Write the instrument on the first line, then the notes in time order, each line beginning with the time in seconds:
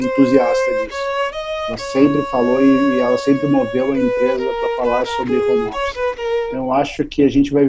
violin
0.00 C5
0.90 C#5
1.32 D#5
1.77 C#5
3.94 B4
4.38 A#4
4.84 B4
5.04 A#4
5.28 G#4
5.72 C#5
5.94 B4
6.16 A#4